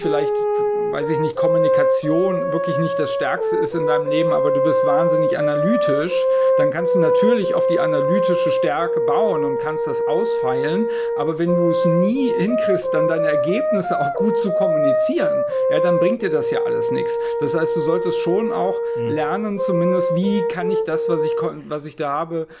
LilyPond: \new Staff \with { instrumentName = "horn" } { \time 4/4 \tempo 4 = 89 gis'4. ais'8 c''4 cis''4~ | cis''4 a'8 b'8 c''2 | d''4 c''4 b'4 c''4~ | c''4 ais'2.~ |
ais'4 c''4 ais'8 dis''8 c''8 d''8 | dis''8 f''8 ais'8 dis''4 d''8 c''4 | ais'1~ | ais'4 c''4 ais'8 a'8 ais'4 | }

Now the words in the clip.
vielleicht, weiß ich nicht, Kommunikation wirklich nicht das Stärkste ist in deinem Leben, aber du bist wahnsinnig analytisch, dann kannst du natürlich auf die analytische Stärke bauen und kannst das ausfeilen. Aber wenn du es nie hinkriegst, dann deine Ergebnisse auch gut zu kommunizieren, ja, dann bringt dir das ja alles nichts. Das heißt, du solltest schon auch lernen, zumindest, wie kann ich das, was ich, was ich da habe,